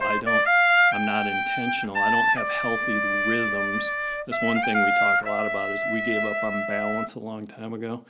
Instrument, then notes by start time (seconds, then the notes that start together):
trumpet
0.00 C5
0.25 D5
0.46 F5
0.92 G5
1.94 A5
2.36 D5
4.31 E5
4.55 F5
4.63 G5
4.74 F5
5.25 E5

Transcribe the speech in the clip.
I don't. I'm not intentional. I don't have healthy rhythms. That's one thing we talk a lot about. Is we gave up on balance a long time ago.